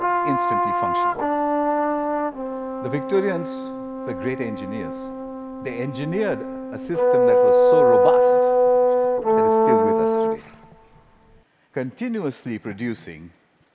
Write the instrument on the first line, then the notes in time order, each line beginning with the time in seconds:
trombone
0.00 F4
1.20 D4
2.33 C4
6.93 B3
9.22 A3